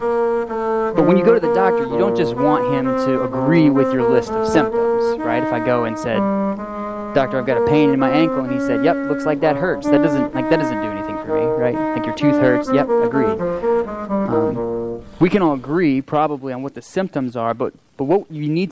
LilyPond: \new Staff \with { instrumentName = "bassoon" } { \time 4/4 \tempo 4 = 128 ais4 a4 f4 ais4 | ais,4 b4 c'4 c4 | c'8 ais8 a4 ais4 dis'4~ | dis'4 g4 gis2 |
ais4 c'4 cis'2 | cis4 d'4 dis'2 | dis4 dis'4 d'4 c'8 ais8 | a8 f8 ais8 gis8 g8 dis8 ais,4 | }